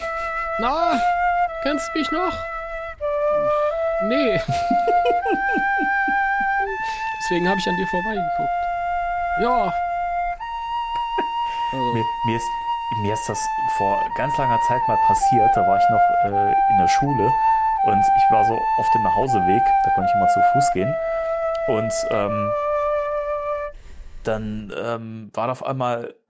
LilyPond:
\new Staff \with { instrumentName = "flute" } { \time 4/4 \tempo 4 = 81 e''4 f''4 e''2 | d''4 e''4 f''4 g''4~ | g''4 a''2 f''4~ | f''2 ais''2~ |
ais''2 a''4 ais''4 | a''8 g''8 f''4 g''4 a''4 | g''4 a''4 g''4 f''4 | e''2 d''2 | }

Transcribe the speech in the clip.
na, kennst du mich noch? Nee. Deswegen habe ich an dir vorbeigeguckt. Ja. Also. Mir, mir, ist, mir ist das vor ganz langer Zeit mal passiert. Da war ich noch äh, in der Schule und ich war so auf dem Nachhauseweg. Da konnte ich immer zu Fuß gehen. Und ähm, dann ähm, war da auf einmal